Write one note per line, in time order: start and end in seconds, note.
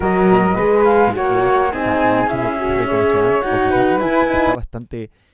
0.00 0.57 F#3
0.00 0.54 F#4
0.00 0.55 A#4
0.00 0.84 D#5
0.55 1.16 G#3
0.55 1.12 G#4
0.55 1.12 B4
0.84 1.13 F5
1.12 1.73 A#3
1.12 1.69 F#4
1.12 1.71 C#5
1.12 1.72 F#5
1.71 2.26 C4
1.71 2.28 D#4
1.71 2.86 G#4
1.71 2.29 G#5
2.26 3.41 C#4
2.26 2.57 E4
2.26 3.41 E5
2.58 2.86 F#4
2.86 3.42 G#4
2.86 3.70 C#5
3.41 3.99 D#4
3.41 3.99 F#4
3.41 3.98 F#5
3.70 4.55 B4
3.99 4.55 E4
3.99 4.28 E4
3.99 4.55 G#5
4.28 4.55 D#4